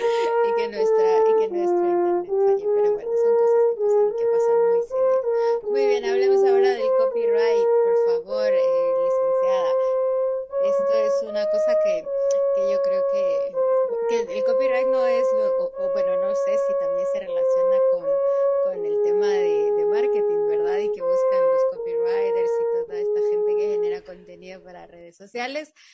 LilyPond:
\new Staff \with { instrumentName = "horn" } { \time 4/4 \tempo 4 = 80 ais'4 a'4 f'4 g'8 gis'8 | ais'4 gis'8 ais'4 c''8 ais'8 gis'8 | g'4 c''8 ais'4. c''4~ | c''2 cis''4 dis''4 |
cis''2 c''8 ais'8 c''4~ | c''4 cis''2 c''4 | cis''4 gis'2. | c''4 ais'4. gis'4. | }